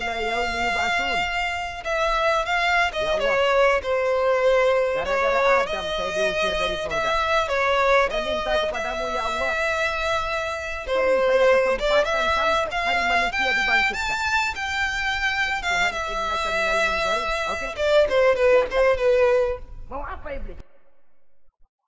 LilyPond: \new Staff \with { instrumentName = "violin" } { \time 4/4 \tempo 4 = 98 f''2. e''4 | f''8. dis''8 cis''4 c''4.~ c''16~ | c''16 cis''4 dis''2 e''8.~ | e''16 cis''4 dis''4 e''4.~ e''16~ |
e''4.~ e''16 c''4. d''8 e''16~ | e''8. f''4 g''4 a''4 g''16~ | g''4. f''8 e''2~ | e''4 d''8 c''8 b'8 c''8 b'4 | }